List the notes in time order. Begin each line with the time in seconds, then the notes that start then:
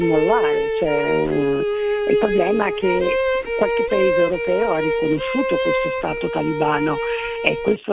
0.00 A4
0.85 A#4
1.31 G#4
2.81 A#4
3.00 C5
3.45 A#4
3.88 C5
4.33 A#4
5.17 C5
6.04 A#4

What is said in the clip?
mollare. Cioè, mh, il problema è che qualche paese europeo ha riconosciuto questo Stato talibano e questo